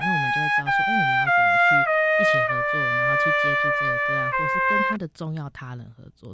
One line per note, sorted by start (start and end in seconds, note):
0.00 0.62 G#5
0.65 1.26 G5
1.26 1.86 F5
1.86 2.48 D#5
2.48 4.32 D5
4.32 4.94 C5